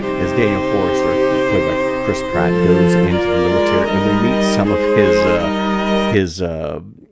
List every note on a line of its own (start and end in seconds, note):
0.00 2.31 C3
0.00 2.31 D#4
0.00 2.31 G4
0.00 3.09 C5
2.31 3.10 F3
2.31 3.85 F4
2.31 3.09 A4
3.09 3.49 A#3
3.09 4.63 A#4
3.09 3.85 D5
3.49 3.88 G#3
3.85 4.66 G3
3.85 6.14 D#4
3.85 4.62 D#5
4.63 5.39 G#3
4.63 5.40 G#4
4.63 5.39 C5
5.39 6.14 G3
5.39 6.14 A#4
5.39 6.14 D#5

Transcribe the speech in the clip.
as Daniel Forester, played by Chris Pratt, goes into the military, and we meet some of his uh, his uh,